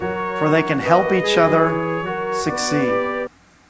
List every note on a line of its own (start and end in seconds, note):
0.00 0.82 F#3
0.00 1.22 F#4
0.00 0.82 A#4
0.00 0.82 C#5
0.82 1.02 B3
0.82 2.06 B4
0.82 1.62 D#5
1.02 1.21 A#3
1.21 1.41 G#3
1.21 2.04 G#4
1.46 1.65 F#3
1.62 2.02 E3
1.62 2.45 C#5
2.02 2.43 F#3
2.02 2.86 F#4
2.02 2.47 A#4
2.47 3.27 B3
2.47 3.27 B4
2.47 3.27 D5
2.87 3.27 G4